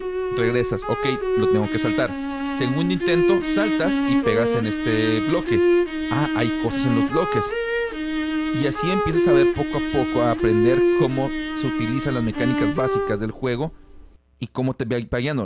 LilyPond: \new Staff \with { instrumentName = "viola" } { \time 4/4 \tempo 4 = 146 fis'2 gis'4 fis'4 | dis'4 cis'2~ cis'16 f'8.~ | f'16 dis'4 cis'4 ais4 dis'8.~ | dis'4~ dis'16 f'4 dis'4.~ dis'16~ |
dis'16 cis'4 gis'4 ais'4 dis'8.~ | dis'4~ dis'16 gis'4 f'4 dis'8.~ | dis'4~ dis'16 f'4.~ f'16 dis'4~ | dis'2 d'4 g'4 | }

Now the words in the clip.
Regresas, ok, lo tengo que saltar. Segundo intento, saltas y pegas en este bloque. Ah, hay cosas en los bloques. Y así empiezas a ver poco a poco, a aprender cómo se utilizan las mecánicas básicas del juego y cómo te va guiando.